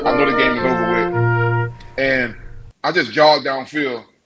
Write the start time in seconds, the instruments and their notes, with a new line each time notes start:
0.00 tuba A#3, horn D4, trumpet F4, oboe D5
0.28 horn D#4, trumpet A#4
0.56 tuba F3, horn F4, trumpet A4, oboe C5
1.11 tuba A#2, oboe A#4, trumpet A#4